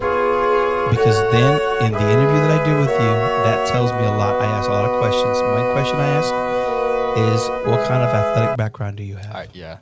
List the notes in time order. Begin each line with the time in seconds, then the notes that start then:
0.00 B3 F4 G#4 C#5
0.92 A3 F#4 C#5 F#5
1.88 G#3 G#4 B4 E5
2.84 A#3 F#4 C#5
3.80 B3 B4 D#5
6.65 A#3
7.63 G#3 G#4 E5